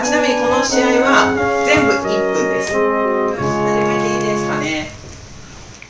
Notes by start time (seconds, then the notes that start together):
0.00 B3 D4 B4 G#5
0.67 C4 D#4 A4 F#5
1.03 G#4
1.35 C#4 F5
2.01 F#3 A#4 D#5
2.69 G#3 C4 G#4
3.01 F#4
3.36 C#3 G#3 F4 C#5